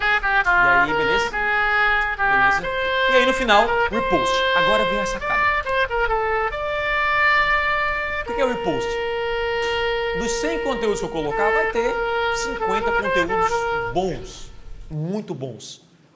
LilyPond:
\new Staff \with { instrumentName = "oboe" } { \time 4/4 \tempo 4 = 138 gis'8 g'8 f'4 ais'4 gis'4~ | gis'4 g'4 c''2 | gis'8 ais'8 c''2. | d''4 c''8 ais'8 a'4 d''4~ |
d''2. ais'4~ | ais'1~ | ais'2 a'4 ais'4~ | ais'4 a'8 ais'8 c''8 a'8 ais'4 | }